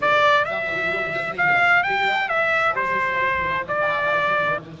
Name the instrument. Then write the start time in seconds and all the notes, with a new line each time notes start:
trumpet
0.01 D5
0.44 E5
1.37 F5
1.83 G5
2.28 E5
2.75 C5
3.68 D5